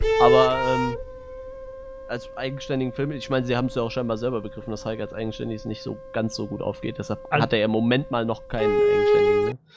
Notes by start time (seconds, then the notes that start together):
0.02 A4
0.51 A#4
0.94 C5
8.57 G#4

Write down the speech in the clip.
Aber ähm, als eigenständigen Film, ich meine, sie haben es ja auch scheinbar selber begriffen, dass Hulk als eigenständiges nicht so ganz so gut aufgeht. Deshalb Also- hat er ja im Moment mal noch keinen eigenständigen, ne?